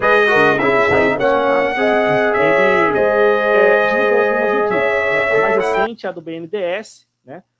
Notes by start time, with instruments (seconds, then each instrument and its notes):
0.00 tuba G#3, trombone G#4, horn B4, trumpet D#5
0.26 trombone F#4, horn A#4
0.58 tuba C#4, trombone E4, horn G#4, trumpet E5
0.90 tuba C4, trombone D#4
1.16 tuba A#3, trombone C#4, horn C#5, trumpet F#5
1.75 tuba C4, trombone G#4, horn D#5
2.33 tuba C#4, horn C#5, trumpet E5
2.94 tuba G#3, horn C5, trumpet D#5
4.69 tuba C#4, horn C#5, trumpet E5
5.28 tuba A3, trombone A4
5.59 trombone E4, trumpet F#5
5.73 trumpet G5